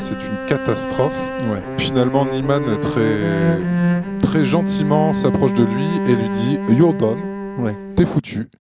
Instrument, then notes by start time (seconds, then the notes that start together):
cello
0.00 C4
1.64 C3
2.42 D3
3.19 E3
3.62 F3
4.02 G3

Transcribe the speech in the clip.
C'est une catastrophe. Ouais. Finalement, Niman très, très gentiment s'approche de lui et lui dit You're done, Ouais. t'es foutu.